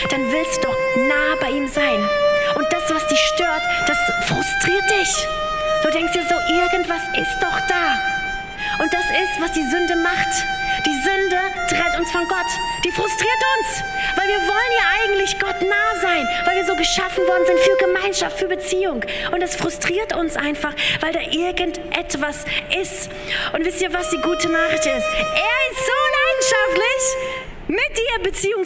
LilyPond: \new Staff \with { instrumentName = "violin" } { \time 4/4 \tempo 4 = 70 c''2 d''4 dis''4 | f''4 g''4 dis''4 f''4 | g''2 gis''4 g''4~ | g''4. f''8 ais''4 a''4 |
g''2 f''2 | c''4 d''2.~ | d''1 | dis''2 c''2 | }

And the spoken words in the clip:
dann willst du doch nah bei ihm sein. Und das, was dich stört, das frustriert dich. Du denkst dir so, irgendwas ist doch da. Und das ist, was die Sünde macht. Die Sünde trennt uns von Gott. Die frustriert uns, weil wir wollen ja eigentlich Gott nah sein, weil wir so geschaffen worden sind für Gemeinschaft, für Beziehung. Und es frustriert uns einfach, weil da irgendetwas ist. Und wisst ihr, was die gute Nachricht ist? Er ist so leidenschaftlich, mit dir Beziehung